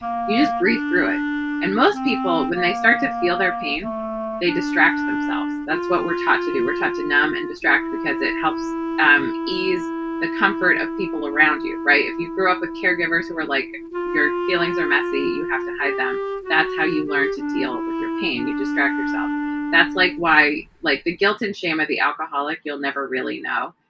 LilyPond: \new Staff \with { instrumentName = "clarinet" } { \time 4/4 \tempo 4 = 95 ais4 d'2 c'4 | ais2 a4 d'4~ | d'4 f'2. | e'1~ |
e'1~ | e'2 f'2~ | f'4 g'4 fis'4 g'8 d'8 | e'4 d'2. | }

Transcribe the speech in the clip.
You just breathe through it. And most people, when they start to feel their pain, they distract themselves. That's what we're taught to do. We're taught to numb and distract because it helps um, ease the comfort of people around you, right? If you grew up with caregivers who were like, your feelings are messy, you have to hide them. That's how you learn to deal with your pain. You distract yourself. That's like why, like the guilt and shame of the alcoholic, you'll never really know